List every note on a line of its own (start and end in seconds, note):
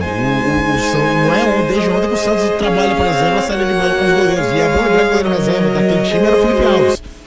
0.00 2.62 G#3
0.00 1.74 D#4
0.00 2.62 C5
0.00 1.74 G#5
1.74 3.48 G#4
1.74 2.62 D#5
2.62 3.05 C#4
2.62 6.11 C#5
2.62 3.50 F5
3.05 3.48 C4
3.50 4.37 A#3
3.50 4.36 F#4
3.50 4.36 F#5
4.36 5.24 G#3
4.36 5.22 G#4
4.36 5.22 F5
5.23 6.11 F#3
5.23 6.07 A#4
5.23 6.95 D#5
6.07 6.95 G#3
6.07 6.51 G#4
6.07 6.95 C5
6.53 6.95 F#4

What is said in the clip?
O, o, o não é desde ontem que o Santos trabalha, por exemplo, a saída de bola com os goleiros. E é bom lembrar que o goleiro reserva daquele time era o Felipe Alves.